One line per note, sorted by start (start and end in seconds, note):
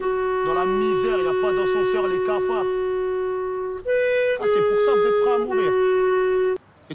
0.00 3.80 F#4
3.84 4.39 B4
4.39 5.47 G#4
5.47 6.57 F#4